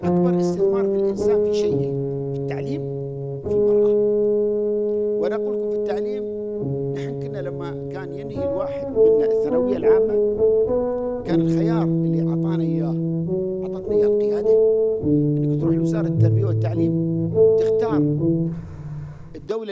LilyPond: \new Staff \with { instrumentName = "tuba" } { \time 4/4 \tempo 4 = 104 f4 g4 gis4 cis4~ | cis2 gis2~ | gis2.~ gis8 cis8~ | cis2~ cis8 cis'4 a8~ |
a8 b8 a8 gis8 a8 b4 e8~ | e2. fis4 | gis4 a4 d4 e4 | a,4 e4 a4 d8 e8 | }